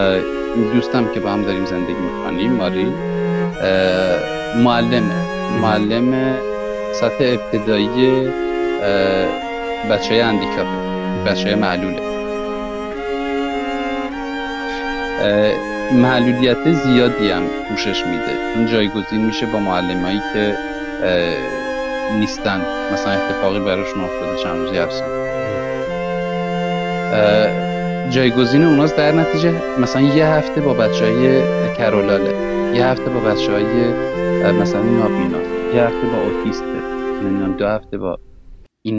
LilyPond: <<
  \new Staff \with { instrumentName = "violin" } { \time 4/4 \tempo 4 = 51 cis''2. fis''4 | gis''4 dis''2 f''4~ | f''4 dis''2 f''4 | g''4 gis''4 f''8 e''16 f''4~ f''16 |
g''2 gis''4 g''4 | dis''4 e''4 f''2 | g''8 f''8 e''4 d''2 | c''2 a'4 g'4 | }
  \new Staff \with { instrumentName = "violin" } { \time 4/4 gis'4 ais'2 dis''4 | cis''4 c''4. ais'8 gis'4 | ais'2 gis'2 | ais'4 c''4 gis'4 ais'4~ |
ais'2 c''4 d''4 | c''1 | d''4. c''4. b'4 | g'4 a'8 g'8 f'2 | }
  \new Staff \with { instrumentName = "viola" } { \time 4/4 f'2 fis'8 gis'8 ais'4 | gis'2~ gis'8 fis'8 f'8 dis'8 | cis'2 c'4 cis'4~ | cis'4 dis'4 cis'8 dis'8 f'4 |
dis'2. d'4 | g'4. ais'8 a'2 | g'4. a'16 ais'16 a'4 g'8 f'8 | e'4 f'4 c'2 | }
  \new Staff \with { instrumentName = "cello" } { \time 4/4 cis'8 b8 ais8 gis8 fis8 f8 dis4 | f8 fis8 gis2 cis'8 c'8 | ais8 gis8 fis4 gis4 cis'8 c'8 | ais4 gis4 cis'4 d'4 |
dis'4 d'4 c'4 b4 | c'4 c4 f2 | b4 c'4 f4 g4 | c4 f8 g8 a8 ais8 c'4 | }
>>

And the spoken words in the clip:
دوستم که با هم داریم زندگی می‌کنیم ماری. معلمه. معلم سطح ابتدایی بچه های اندیکاپه بچه های معلوله. معلولیت زیادی هم پوشش میده. چون جایگزین میشه با معلمایی که نیستن. مثلا اتفاقی براشون افتاده چند روزی هستن. درست. جایگزین اوناست در نتیجه مثلا یه هفته با بچه های کرولاله. یه هفته با بچه های مثلا نابیناست. یه هفته با اوتیسته. نمی‌دونم دو هفته با این